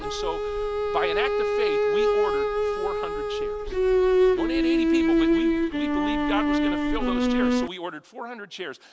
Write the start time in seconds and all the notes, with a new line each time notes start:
0.00 G#4
3.72 F#4
4.37 E4
5.72 D4
6.99 B3